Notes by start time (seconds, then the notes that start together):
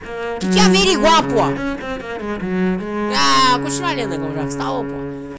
0.04 A#3
0.41 F#3
0.82 G#3
1.19 C#3
1.56 C#4
1.81 C4
2.00 A#3
2.20 G#3
2.41 F#3
2.79 G#3
3.20 C#3